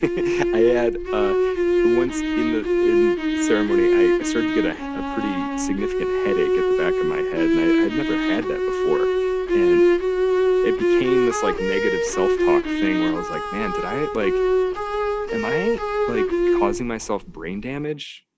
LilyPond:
\new Staff \with { instrumentName = "viola" } { \time 4/4 \tempo 4 = 114 f'2 fis'4 f'4 | dis'4 f'4 dis'4 f'4 | dis'4 cis'2 fis'4~ | fis'2 e'4 dis'4 |
fis'2 f'4 fis'4~ | fis'8 f'8 fis'8 gis'8 ais'4 fis'8 f'8 | dis'4 gis'2 fis'4 | gis'4 ais'4 gis'8. fis'16 f'4 | }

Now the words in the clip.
i had uh once in the in ceremony i, started to get a, a pretty significant headache at the back of my head and I, I had never had that before. And it became this like negative self-talk thing where i was like man did i like am i like causing myself brain damage?